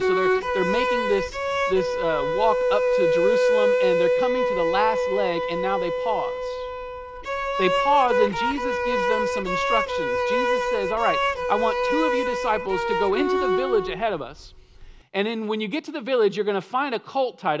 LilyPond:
\new Staff \with { instrumentName = "violin" } { \time 4/4 \tempo 4 = 137 fis'4 b'2 cis''4 | b'1~ | b'1~ | b'1~ |
b'8 cis''2 b'8 ais'8 b'8~ | b'4. cis''4 b'4.~ | b'4 cis''4 b'2~ | b'4 ais'4 fis'2 | }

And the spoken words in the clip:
So they're, they're making this, this uh, walk up to Jerusalem, and they're coming to the last leg, and now they pause. They pause and Jesus gives them some instructions. Jesus says, All right, I want two of you disciples to go into the village ahead of us. And then when you get to the village, you're going to find a colt tied